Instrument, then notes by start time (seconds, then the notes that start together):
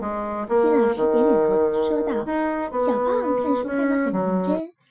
bassoon
0.00 G#3
0.48 A#3
0.96 D#3
2.25 D#4
2.71 B3
3.65 C#4
4.12 F#3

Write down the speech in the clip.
新老师点点头说道：“小胖看书看得很认真，